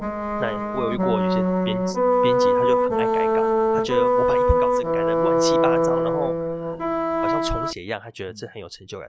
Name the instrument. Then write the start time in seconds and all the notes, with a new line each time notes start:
bassoon
0.00 G#3
0.97 F#3
1.94 B3
2.89 A3
3.87 B3
4.82 E3
6.78 E4